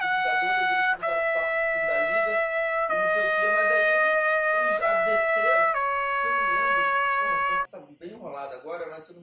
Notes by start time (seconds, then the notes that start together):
0.00 F#5
1.01 E5
2.88 D#5
4.81 E5
5.74 C#5